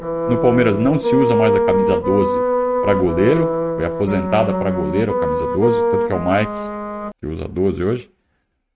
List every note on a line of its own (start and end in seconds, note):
0.00 1.02 E3
1.02 2.01 A#3
2.01 3.03 B3
3.03 4.05 E3
4.05 5.06 F#3
5.06 5.57 B3
5.60 6.09 A#3
6.09 7.11 G#3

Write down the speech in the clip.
No Palmeiras não se usa mais a camisa 12 para goleiro, foi aposentada para goleiro a camisa 12, tanto que é o Mike que usa 12 hoje.